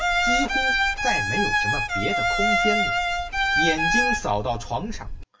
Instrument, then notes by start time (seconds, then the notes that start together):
violin
0.00 F5
0.48 G5
0.97 G#5
1.88 F5
3.32 G5
3.76 G#5